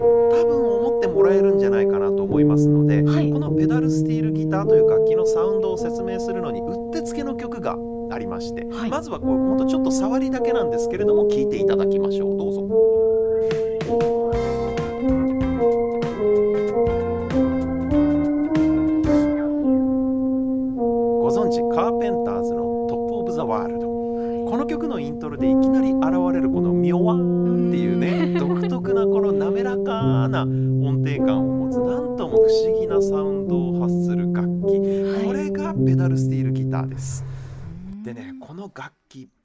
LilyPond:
\new Staff \with { instrumentName = "tuba" } { \time 4/4 \tempo 4 = 52 ais4 g4 d4 dis4 | a4 ais2. | c'4 ais8 gis8 g4 a4 | ais4 c'8 ais8 gis8 ais8 c'8 d'8 |
dis'8 d'8 c'4 ais2~ | ais2 c'4 f4~ | f4 g4 c4 c'8 b8 | a8 g8 f4 g4 c4 | }